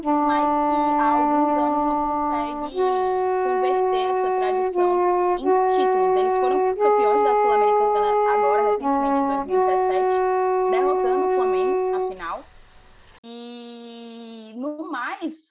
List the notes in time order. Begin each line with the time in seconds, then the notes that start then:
0.00 D4
2.72 F#4
4.71 F4
5.40 F#4
6.75 G#4
8.77 C#4
9.45 F#4